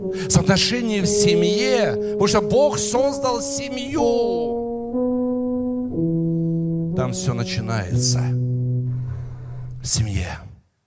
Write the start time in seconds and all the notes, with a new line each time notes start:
0.00 F#3
1.01 G#3
2.94 C#4
3.97 A#3
4.92 B3
5.93 E3
6.92 F#3
7.90 B2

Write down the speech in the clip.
С отношений в семье, потому что Бог создал семью. Там все начинается. В семье.